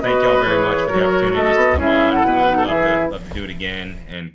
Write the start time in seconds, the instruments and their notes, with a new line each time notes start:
0.00 bassoon B3, clarinet F#4, oboe B4, flute D#5
0.45 bassoon E3, clarinet G#4, flute C#5
0.88 bassoon F#3, clarinet F#4, oboe A#4
1.33 bassoon A3, oboe A4, flute D#5
1.55 bassoon B3
1.76 bassoon C#4, clarinet E4, oboe G#4, flute E5
2.11 oboe A4, flute F#5
2.24 bassoon B2, oboe B4
2.47 clarinet D#4
2.57 oboe A4
2.66 bassoon E3, clarinet E4, oboe G#4, flute E5